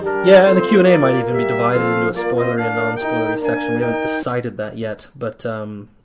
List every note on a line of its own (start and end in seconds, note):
0.00 0.42 G3
0.00 0.46 D4
0.00 0.44 G4
0.00 0.45 A#4
0.44 0.85 A3
0.44 0.88 C4
0.44 1.30 F4
0.44 0.84 C5
0.84 1.28 A#3
0.84 1.71 A#3
0.84 1.26 D5
1.30 1.72 G3
1.30 1.72 G4
1.30 1.72 E5
1.71 2.14 F3
1.71 2.13 C4
1.71 2.11 A4
1.71 2.14 F5
2.11 2.99 A#3
2.11 2.36 A#3
2.11 2.54 F4
2.11 2.36 D5
2.37 2.57 C4
2.37 2.57 D#5
2.57 3.00 D4
2.57 4.23 A#4
2.57 2.96 F5
2.96 3.40 D#4
2.96 3.38 G5
3.02 3.39 D#4
3.39 3.80 A#3
3.39 3.82 D4
3.39 3.80 G#5
3.80 4.23 D#4
3.80 4.23 G5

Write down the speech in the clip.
Yeah, and the Q and A might even be divided into a spoilery and non-spoilery section. We haven't decided that yet, but um,